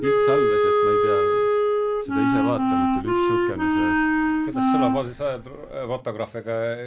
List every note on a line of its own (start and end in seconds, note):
0.00 2.06 G#4
2.06 2.53 C#4
2.53 3.02 C4
3.04 3.53 F4
3.55 4.51 D#4
4.51 5.00 C4